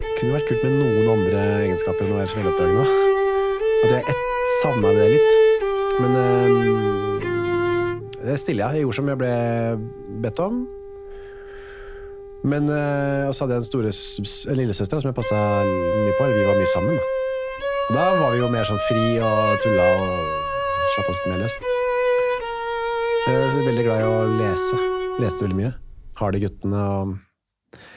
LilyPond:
\new Staff \with { instrumentName = "violin" } { \time 4/4 \tempo 4 = 75 a'2. g'4~ | g'8 a'8 b'4 a'4 g'4~ | g'4 f'4 g'2~ | g'1~ |
g'2. c''4~ | c''2 cis''4 dis''4 | cis''8 c''8 cis''2 b'4 | ais'2 fis'2 | }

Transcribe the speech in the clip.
Kunne vært kult med noen andre egenskaper enn å være så veloppdragen òg. At jeg savna det litt. Men um, det stiller stille, ja. Jeg gjorde som jeg ble bedt om. Men eh, så hadde jeg en store lillesøster som jeg passa mye på. Eller vi var mye sammen, da. Og da var vi jo mer sånn fri og tulla og sånn, slapp oss litt mer løs, da. Eh, Så jeg er veldig glad i å lese. Leste veldig mye. Hardy-guttene og